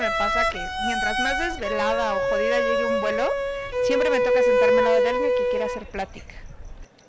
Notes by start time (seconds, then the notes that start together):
0.00 E5
0.54 F#5
1.63 C#5
3.72 B4